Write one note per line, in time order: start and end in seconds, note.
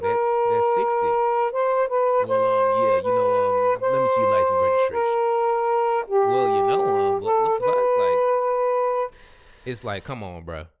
0.00 1.52 A#4
1.52 1.88 C5
1.88 2.26 B4
2.27 3.01 C5
3.01 3.77 B4
3.80 4.90 C5
4.90 6.04 A#4
6.07 7.20 G4
7.22 7.59 A4
7.59 9.11 B4